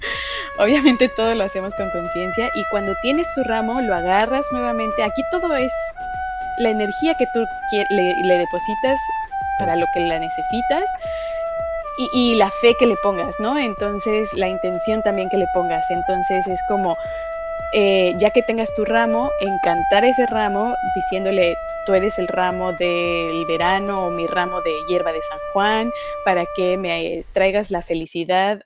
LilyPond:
\new Staff \with { instrumentName = "flute" } { \time 4/4 \tempo 4 = 71 cis''2 e''2 | fis''4 d''4 e''4 fis''4~ | fis''4 g''4 a''4 g''4 | fis''4 e''4 d''2~ |
d''4 e''4 fis''4 g''8 fis''8 | e''2 d''4 g''4 | fis''4 e''2 d''4~ | d''1 | }